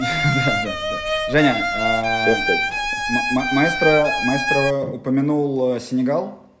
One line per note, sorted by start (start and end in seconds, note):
0.00 0.65 F5
0.65 1.32 D#5
1.37 2.03 F5
2.03 2.70 G5
2.71 3.38 G#5
3.39 4.04 G5
4.04 4.71 G#5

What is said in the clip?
Да, да, да. Женя, а, маэстро, маэстро упомянул э, Сенегал,